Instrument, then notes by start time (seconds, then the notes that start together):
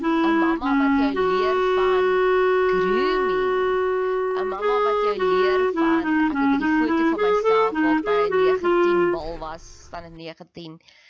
clarinet
0.00 E4
0.62 C#4
1.13 F#4
4.58 G#4
5.16 F#4
5.73 E4
6.02 D#4
6.31 C#4
6.59 D#4
6.86 E4
7.15 G#4
7.42 A4
7.71 D#4
8.03 G#4
8.28 F#4
8.60 F4